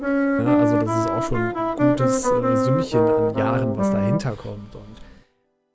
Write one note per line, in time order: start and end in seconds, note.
0.00 0.44 C#4
0.44 0.85 D4
0.85 1.30 E4
1.33 1.54 F4
1.54 1.76 E4
1.77 1.98 D4
1.98 2.20 C4
2.22 2.41 B3
2.41 2.85 C4
2.91 3.32 D#3
3.32 3.77 C3
3.77 4.21 G3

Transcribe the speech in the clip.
Ne? Also das ist auch schon ein gutes äh, Sümmchen an Jahren, was dahinter kommt. Und